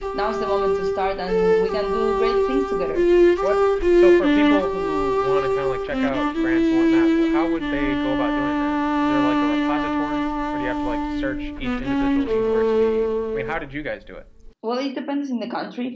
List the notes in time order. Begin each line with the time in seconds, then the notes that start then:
0.01 G4
1.27 A4
1.68 G4
2.95 F4
3.36 G4
3.82 F4
4.22 D4
4.60 G4
5.91 C4
6.13 D4
6.34 E4
7.60 D4
11.62 B3
11.84 C#4
12.27 A3